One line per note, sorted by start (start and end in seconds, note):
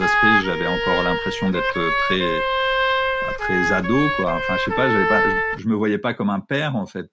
0.00 0.42 G#4
0.42 1.52 A#4
1.53 1.73 C5
1.73 2.17 C#5
2.19 3.39 C5
3.39 3.82 G#4
3.82 4.26 C#5
4.26 4.69 C5
4.69 5.57 A4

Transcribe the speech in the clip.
aspects, j'avais encore l'impression d'être très très ado quoi. Enfin je sais pas j'avais pas je, me voyais pas comme un père en fait.